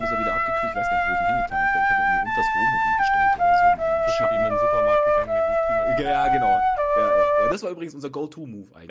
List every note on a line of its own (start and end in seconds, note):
0.00 0.74 E5
0.74 1.49 F5
1.50 2.24 G5
2.24 2.98 A5
2.98 3.36 G5
3.38 3.76 F5
3.77 4.49 E5
4.49 5.24 D5
5.26 6.01 E5
6.02 6.77 F#5
6.77 7.52 D5